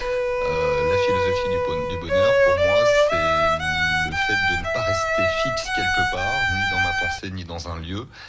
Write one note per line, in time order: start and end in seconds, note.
0.00 2.05 B4
2.08 2.58 C#5
2.58 3.08 D5
3.08 3.59 E5
3.59 4.10 F#5
4.11 4.62 G5
4.63 5.65 E5
5.65 6.16 F#5
6.16 7.19 G5